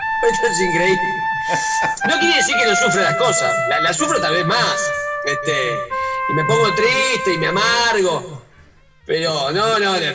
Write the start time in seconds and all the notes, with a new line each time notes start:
0.00 A5
1.99 G5
2.50 F5
2.95 E5
3.98 D5
5.90 C5